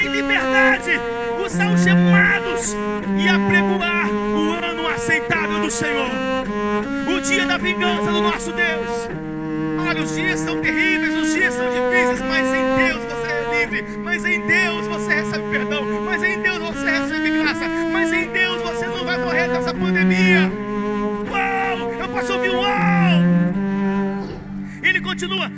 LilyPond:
\new Staff \with { instrumentName = "cello" } { \time 4/4 \tempo 4 = 79 cis'8 c'8 ais4 f4 ais8 gis8 | g4 gis4 ais4 gis8 ais8 | c'8 gis8 cis'4 gis4 ais4 | dis2 dis'4 b4 |
c'4 ais4 gis2~ | gis2 cis'8 dis'8 e'4 | ais4 b4 fis4 gis4 | ais4 b4 f4 g4 | }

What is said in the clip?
em liberdade os algemados e apregoar o ano aceitável do Senhor, o dia da vingança do nosso Deus. Olha, os dias são terríveis, os dias são difíceis, mas em Deus você é livre, mas em Deus você recebe perdão, mas em Deus você recebe graça, mas em Deus você não vai morrer dessa pandemia. Uau! Eu posso ouvir um uau! Ele continua